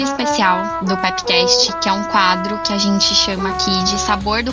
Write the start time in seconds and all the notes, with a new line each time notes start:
0.00 C#4
0.20 D4
0.41 E4
0.86 F#4
1.24 B3
1.67 E4
3.38 G4
3.48 F#4